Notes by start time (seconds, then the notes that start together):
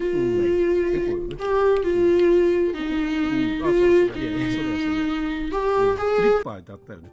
0.00 F4
1.39 G4
1.83 F4
2.74 D#4
3.63 F4
4.15 D#4
5.51 G4
5.98 G#4